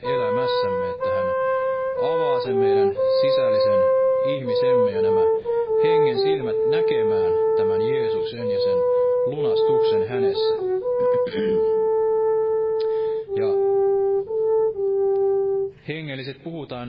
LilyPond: \new Staff \with { instrumentName = "horn" } { \time 4/4 \tempo 4 = 122 b'2 c''2 | b'4 g'4 c''2~ | c''4 b'4 a'4 ais'8 a'8~ | a'8 g'8 a'2.~ |
a'4 b'2 a'4~ | a'8 g'8 a'8 fis'8 b'4 a'4~ | a'2. g'4~ | g'4 a'4 g'2 | }